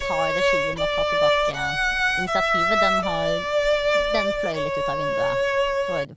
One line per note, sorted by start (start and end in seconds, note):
0.00 0.75 C#5
0.77 1.53 D5
1.53 2.27 F#5
2.27 3.02 E5
3.02 4.54 D5
4.54 6.05 C#5